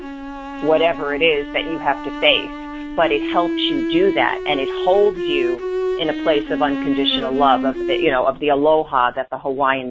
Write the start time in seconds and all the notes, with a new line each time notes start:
0.00 C#4
1.31 D4
3.01 E4
4.29 F#4
5.15 F4
5.58 F#4
6.02 D#4
6.45 C#4
7.10 C4
7.20 A#3
7.30 C4
7.74 F4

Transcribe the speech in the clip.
whatever it is that you have to face. But it helps you do that and it holds you in a place of unconditional love, of you know, of the aloha that the Hawaiian